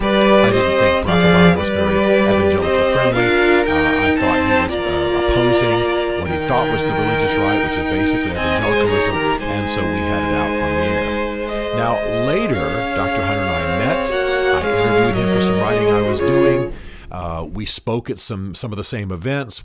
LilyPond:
<<
  \new Staff \with { instrumentName = "violin" } { \time 4/4 \tempo 4 = 115 d''4 dis''4 f''4 d''4~ | d''4 dis''4 f''4 g''4 | a''4 ais''2. | g''1 |
gis''4 ais''4 gis''2~ | gis''2 dis''2 | f''2. fis''4 | f''4 dis''2 cis''4 | }
  \new Staff \with { instrumentName = "violin" } { \time 4/4 b'4 c''4 d''4 b'4~ | b'4 c''4 ais'2 | c''4 d''2. | ais'1 |
dis''8 cis''16 c''16 cis''8 ais'8 c''2~ | c''1 | cis''1~ | cis''2~ cis''8 c''8 gis'4 | }
  \new Staff \with { instrumentName = "viola" } { \time 4/4 g'2 gis'4 g'4~ | g'2 f'4 dis'4~ | dis'4 f'2. | dis'1~ |
dis'8 gis'4 g'8 dis'2~ | dis'2 gis'2~ | gis'2. fis'4 | gis'4 ais'4 gis'8. fis'16 f'4 | }
  \new Staff \with { instrumentName = "cello" } { \time 4/4 g4 c'4 f4 g4~ | g4 c'4 d'4 dis'4 | c'4 ais2. | dis2 dis'2 |
c'8 gis8 dis'8 dis8 gis2~ | gis1 | cis'2 c'4 ais4 | gis4 fis4 gis4 cis4 | }
>>